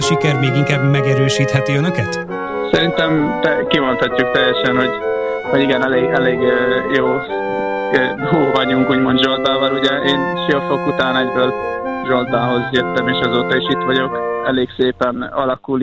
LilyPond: <<
  \new Staff \with { instrumentName = "trumpet" } { \time 4/4 \tempo 4 = 132 f''2 dis''2 | gis''4 fis''2. | e''4 dis''4 e''4 fis''4~ | fis''4 e''2~ e''8 f''8 |
g''2 f''2 | e''2 a''8. gis''4~ gis''16~ | gis''2 g''8 f''8 g''4 | f''2 c''4 d''4 | }
  \new Staff \with { instrumentName = "horn" } { \time 4/4 gis'4 cis''2 c''4 | cis''8 b'8 ais'8 b'8 cis''4 b'4~ | b'8 ais'8 b'2 c''4 | b'8 a'8 g'2 a'4 |
b'2 c''4 d''4 | c''1~ | c''2.~ c''8 ais'8 | a'2. ais'4 | }
  \new Staff \with { instrumentName = "trombone" } { \time 4/4 f'8 fis'8 gis'2.~ | gis'4 cis'4 fis'8 e'8 d'4 | e'4 fis'4 e'2 | dis'4 b4 c'2 |
d'2 a'4 g'4~ | g'2 f'2~ | f'2. e'4 | c'2 f'2 | }
  \new Staff \with { instrumentName = "tuba" } { \time 4/4 cis8 dis8 f8 fis8 gis2 | f4 fis8 gis8 ais4 b4 | cis'4 b8 a8 gis4 a4 | b4 e4 a8 g8 a4 |
g2 a4 b4 | c'2 f2~ | f8 g8 gis8 ais8 c'4 c4 | f2. ais4 | }
>>